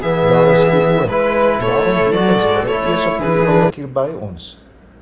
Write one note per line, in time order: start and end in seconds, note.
0.00 1.07 E3
0.00 1.08 B3
0.00 1.06 G#4
0.00 1.08 E5
1.06 1.60 G#3
1.06 2.14 E4
1.06 1.60 B4
1.60 2.12 A3
1.60 3.19 A4
1.60 2.12 C#5
2.12 2.39 F#3
2.12 2.67 F#4
2.12 2.65 D5
2.40 2.65 G#3
2.65 3.18 A3
2.65 3.45 E4
2.65 3.20 C#5
3.19 3.70 E3
3.19 3.70 G#4
3.19 3.70 B4
3.45 3.70 D4